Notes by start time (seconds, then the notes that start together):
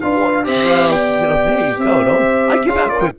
0.00 D4 F4 B4 F5
0.44 C4 G4 C5 E5
0.65 F5
0.88 B3 D5 G5
1.77 C4 C5 E5
2.65 C#4 F4 G#4 F5
2.88 A#4 D5
3.00 G5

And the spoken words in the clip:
of water. Well, you know, there you go. Don't I give out quick